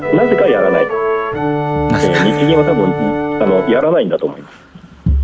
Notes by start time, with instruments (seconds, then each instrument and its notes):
0.00 tuba G#3, trombone B3, horn B4, trumpet E5
0.46 trumpet D5
0.88 tuba A3, trombone E4, horn A4, trumpet C#5
1.32 tuba D3, trombone D4, trumpet F#5
2.97 tuba D4
3.41 tuba C#4, trombone E4